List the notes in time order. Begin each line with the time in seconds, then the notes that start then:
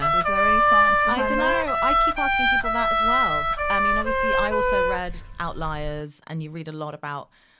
0.00 E5
0.24 D5
1.16 C5
1.66 E5
2.16 G5
2.63 E5
3.57 D5
4.04 C5
4.50 B4